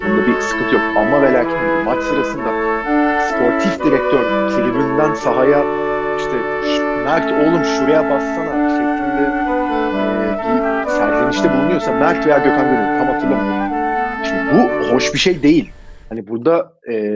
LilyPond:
<<
  \new Staff \with { instrumentName = "flute" } { \time 4/4 \tempo 4 = 127 cis''2 e''4 b'4~ | b'4 cis''4 fis''4 e''4 | d''2 cis''4 d''4~ | d''2. e''4~ |
e''2 fis''2~ | fis''4 e''2 d''4 | e''2 fis''2 | e''8 fis''16 g''16 fis''4 e''8 d''4. | }
  \new Staff \with { instrumentName = "oboe" } { \time 4/4 a'2. gis'4 | b'4 a'2. | b'2 a'2~ | a'1~ |
a'1 | b'2 a'8 g'8 fis'4 | b'4 a'2. | b'4 a'2. | }
  \new Staff \with { instrumentName = "clarinet" } { \time 4/4 fis'4 e'2.~ | e'2 d'4 e'4 | fis'4 e'2 fis'4~ | fis'2. cis'4~ |
cis'2 d'2~ | d'2 cis'4 d'4~ | d'4 cis'4 d'2~ | d'4. b8 cis'4 fis'4 | }
  \new Staff \with { instrumentName = "bassoon" } { \time 4/4 fis8 gis8 a4 cis8 d8 e4 | gis4 a4 d'4 cis'4 | b4 g4 a4 d4~ | d2 d'4 a4~ |
a2 d'4 cis'4 | b8 a8 g4 a4 b8 a8 | g4 a4 d2 | g4 a2 d4 | }
>>